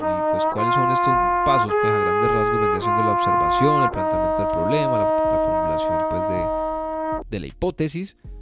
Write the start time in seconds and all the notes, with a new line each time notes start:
0.00 D#4
0.57 F4
1.69 G#4
2.80 F4
3.92 D#4